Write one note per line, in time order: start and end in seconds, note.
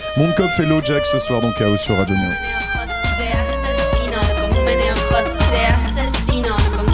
0.00 0.39 D#5
0.39 0.60 F5
0.60 0.81 D#5
0.82 1.22 D5
1.22 1.85 D#5
1.86 2.07 F5
2.07 2.86 G5
2.86 3.28 F5
3.30 4.11 C#5
4.11 4.52 D#5
4.53 4.94 C5
4.94 5.33 C#5
5.33 5.75 D#5